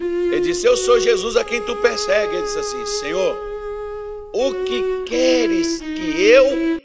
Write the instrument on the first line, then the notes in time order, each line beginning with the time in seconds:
viola
0.00 F4
0.69 F#4
1.35 G#4
4.40 F#4
5.11 E4
5.80 D#4
6.51 E4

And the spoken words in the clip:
Ele disse: Eu sou Jesus a quem tu persegues. Ele disse assim: Senhor, o que queres que eu